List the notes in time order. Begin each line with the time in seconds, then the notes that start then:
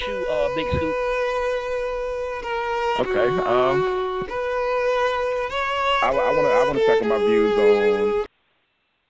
0.00 B4
2.42 A#4
3.04 F#4
4.29 B4
5.50 C#5
6.12 B4
6.74 A4
7.02 G#4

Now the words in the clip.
you, uh, Big Scoop. Okay. Um, I want to I want to tackle my views on.